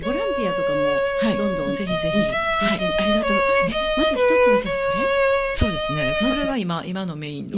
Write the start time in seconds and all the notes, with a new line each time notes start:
0.02 C#5
1.86 D#5
2.31 E5
2.78 D#5
3.22 C#5
3.71 D#5
4.15 B4
4.65 C#5
5.58 D#5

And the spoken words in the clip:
ボランティアとかもはい。どんどん。ぜひぜひ。うんはい。ありがとう。え、まず一つはじゃあそれ？そうですね。それが今今のメインの。